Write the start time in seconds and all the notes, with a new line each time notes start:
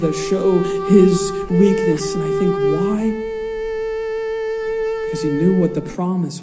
0.00 G4
1.48 A4
1.99 G4
2.98 A4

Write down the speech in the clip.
that show his weakness. And I think why? Because he knew what the promise